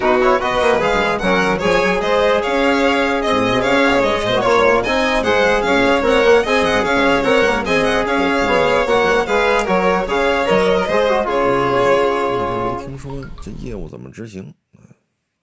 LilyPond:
<<
  \new Staff \with { instrumentName = "violin" } { \time 4/4 \tempo 4 = 149 b'8 cis''8 dis''4 f''4 fis''4 | gis''4 dis''4 f''2 | dis''4 f''4 dis''4 cis''4 | gis''4 fis''4 f''4 fis''4 |
gis''8 fis''8 f''4 fis''4 gis''8 fis''8 | f''2 fis''4 f''4 | cis''4 f''4 dis''2 | cis''1 | }
  \new Staff \with { instrumentName = "violin" } { \time 4/4 fis'4 b'2 ais'4 | cis''4 c''4 cis''2 | dis''4 cis''4. c''8 cis''4 | dis''4 c''4 cis''2 |
dis''4 cis''2 dis''4 | cis''2. b'4 | ais'4 cis''4.~ cis''16 ais'16 c''4 | gis'1 | }
  \new Staff \with { instrumentName = "trombone" } { \time 4/4 dis'8 e'8 fis'4 gis'4 cis'4 | gis'1~ | gis'2~ gis'8. fis'16 f'4 | dis'4 gis'2 ais'4 |
gis'2 ais'4 gis'4~ | gis'2 fis'4 gis'4 | fis'4 gis'4 ais'4 gis'8 fis'8 | f'1 | }
  \new Staff \with { instrumentName = "bassoon" } { \time 4/4 b,4 b8 ais8 gis4 fis4 | f8 fis8 gis4 cis'2 | c'4 cis'4 gis4 ais4 | c'4 gis4 cis'4 c'8 ais8 |
c'4 cis'4 c'8 ais8 c'4 | cis'4 b4 ais4 gis4 | fis4 cis4 fis4 gis4 | cis1 | }
>>